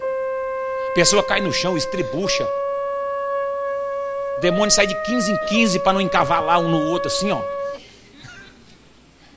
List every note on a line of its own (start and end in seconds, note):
0.00 2.21 C5
2.21 4.42 C#5
4.42 5.54 D#5
5.54 7.76 C#5